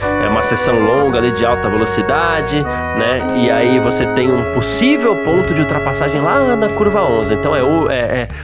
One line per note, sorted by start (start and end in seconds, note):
0.00 0.26 D4
0.00 0.78 F#4
0.00 0.80 B4
0.00 1.03 D5
0.26 0.53 C#4
0.53 1.06 B3
0.78 1.05 F4
0.78 0.93 A#4
0.93 1.06 G#4
1.03 2.63 F#3
1.03 3.18 F#4
1.03 2.64 A#4
1.03 2.62 C#5
2.63 3.16 B3
2.63 3.17 B4
2.63 3.16 D#5
3.18 4.23 C4
3.18 4.24 D#4
3.18 7.95 G#4
3.18 4.22 F#5
4.22 5.30 C#4
4.22 7.95 C#4
4.22 7.94 E5
5.31 7.95 C#3